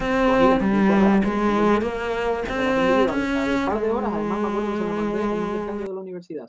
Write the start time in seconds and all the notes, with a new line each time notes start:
0.00 C4
0.60 G3
1.23 G#3
1.81 A#3
2.49 C4
3.08 C#4
3.71 G#3